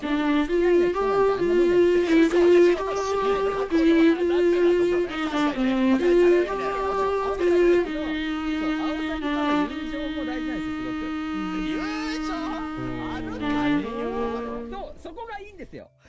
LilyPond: \new Staff \with { instrumentName = "viola" } { \time 4/4 \tempo 4 = 130 d'4 f'4 g'4 f'4~ | f'8 e'8 f'4 g'2 | e'4 f'2 dis'8 d'8 | c'4 f'4 g'2 |
f'4 dis'2. | d'4 dis'2.~ | dis'1~ | dis'4 d'4 ais2 | }